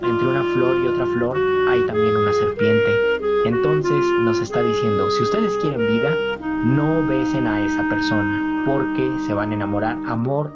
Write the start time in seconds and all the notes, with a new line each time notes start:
0.01 F4
1.31 F#4
1.90 G#4
2.56 A#4
3.19 G#4
3.49 F#4
3.82 F4
4.49 G#4
5.74 A#4
6.39 D#4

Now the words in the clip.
entre una flor y otra flor hay también una serpiente. Entonces nos está diciendo, si ustedes quieren vida, no besen a esa persona, porque se van a enamorar. Amor